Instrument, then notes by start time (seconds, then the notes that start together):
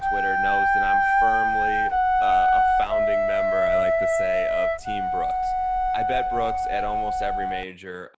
flute
0.00 G5
1.90 F#5
2.88 E5
4.77 F#5